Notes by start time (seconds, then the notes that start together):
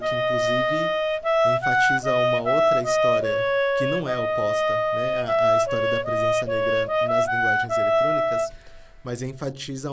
0.00 D#5
1.22 E5
1.61 F#5
2.02 D#5
2.43 E5
2.83 D#5
3.21 C#5
4.05 D#5
5.26 E5
5.66 C#5
6.04 D#5
6.46 C#5
6.87 D#5
7.07 E5
7.26 F#5
7.68 E5